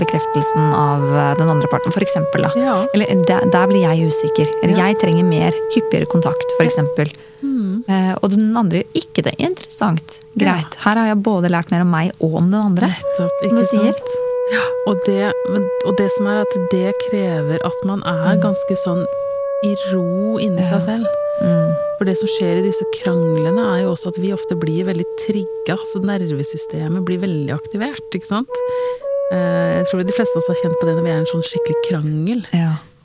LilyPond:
\new Staff \with { instrumentName = "horn" } { \time 4/4 \tempo 4 = 60 a'4 b'4 cis''4 b'4 | a'2 b'4 a'4~ | a'1~ | a'4 cis''4 b'2~ |
b'2 cis''2~ | cis''4 d''4 a'4 b'4 | a'1~ | a'8 b'8 cis''4 b'4. ais'8 | }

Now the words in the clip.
bekreftelsen av eh, den andre parten, for. Da. Ja. Eller der, der blir jeg usikker. Eller Ja. jeg trenger mer, hyppigere kontakt, eksempel. Mm. Eh, og den andre gjør ikke det. Interessant. Greit. Her har jeg både lært mer om meg og om den andre. Nettopp, ikke sant? Og det, og det som er at det krever at man er ganske sånn i ro inni Mm. Ja. seg selv. Mm. For det som skjer i disse kranglene, er jo også at vi ofte blir veldig trigga. Så nervesystemet blir veldig aktivert, ikke sant. Eh, Jeg tror de fleste av oss har kjent på det når vi er i en sånn skikkelig krangel. Ja.